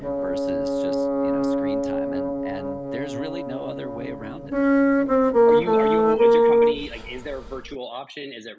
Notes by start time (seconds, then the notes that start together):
0.00 C#3
4.50 C#4
5.07 C4
5.32 A#3
5.65 A3
6.17 A#3